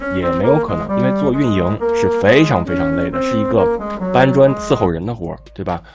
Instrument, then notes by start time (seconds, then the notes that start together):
bassoon
0.00 C#4
0.22 C4
0.43 A#3
0.67 G#3
0.87 G3
1.32 G#3
1.79 A#3
2.25 G#3
2.65 C#4
3.12 C4
3.56 A#3
3.78 G#3
3.99 F#3
4.45 G#3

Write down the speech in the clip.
也没有可能，因为做运营是非常非常累的，是一个。搬砖伺候人的活儿，对吧？